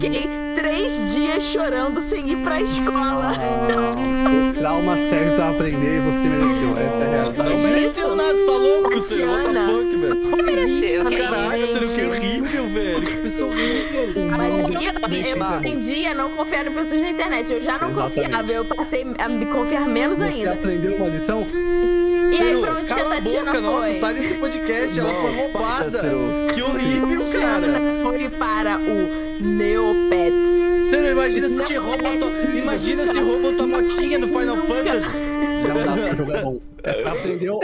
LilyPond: \new Staff \with { instrumentName = "viola" } { \time 4/4 \tempo 4 = 53 d'2 c'4 ais8 c'8 | d'4 c'4 ais8 d'8 g'4 | f'2 ais4 dis'4~ | dis'8 d'8 dis'2.~ |
dis'4 d'4 dis'4 f'4 | dis'2. d'8 c'8 | d'4 dis'4 f'2 | dis'4 f'4. dis'8 d'4 | }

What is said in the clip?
fiquei três dias chorando sem ir pra escola. Ah, o trauma serve pra aprender e você mereceu. Essa é a realidade. Não mereceu nada, você tá louco, Ciro? What the Tatiana, fuck, velho? foi mereceu, Caralho. Ciro, que horrível, velho. Que pessoa horrível. Mundo aí eu, aprendi a não confiar em pessoas na internet. Eu já não Exatamente. confiava, eu passei a me confiar menos Você ainda. aprendeu uma lição? E aí, Ciro, pra onde que a cala a Tatiana boca, nossa, foi? sai desse podcast. Ela Não, foi para, roubada. Ciro. Que horrível, Tatiana cara. foi para o Neopets. Ciro, imagina se te rouba tua... Imagina se rouba tua motinha no Final nunca. Fantasy. Não dá pra jogar bom. Aprendeu.